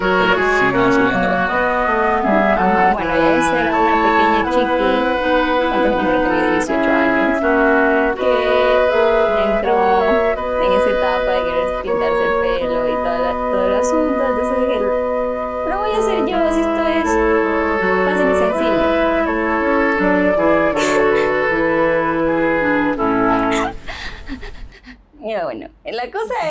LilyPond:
<<
  \new Staff \with { instrumentName = "flute" } { \time 4/4 \tempo 4 = 81 cis''2 dis''4 e''8 fis''8 | gis''4 a''4 fis''2~ | fis''4 e''2 dis''4 | e''4 fis''8 e''8 dis''2 |
cis''4 dis''2.~ | dis''2 e''4 cis''4~ | cis''8 d''8 e''4 cis''4 d''4 | cis''8 b'2~ b'8 a'4 | }
  \new Staff \with { instrumentName = "oboe" } { \time 4/4 ais'8 gis'8 fis'2 gis'8 a'8 | b'4 cis''4 b'2~ | b'8 a'8 gis'4 fis'4 b'4~ | b'4 cis''4 b'2 |
cis''4 b'2.~ | b'2. a'4~ | a'4 b'4 a'4. gis'8 | a'2 gis'4 e'4 | }
  \new Staff \with { instrumentName = "clarinet" } { \time 4/4 fis'4 cis'8 ais8 b2 | e'2. dis'8 e'8 | dis'4 e'4 cis'4 fis'4 | gis'4 fis'2.~ |
fis'1~ | fis'2 e'2 | fis'4 e'2 d'8 e'8 | fis'4 e'4. d'8 cis'4 | }
  \new Staff \with { instrumentName = "bassoon" } { \time 4/4 fis8 gis8 ais8 fis8 b8 a8 g8 fis8 | e4 a4 b8 c'8 b4~ | b4 cis'4 ais4 b4 | ais8 gis8 ais4 b2 |
ais4 b2.~ | b4. a8 gis4 a8 gis8 | fis4 gis4 a8 cis'8 fis8 e8 | d4 e2 a,4 | }
>>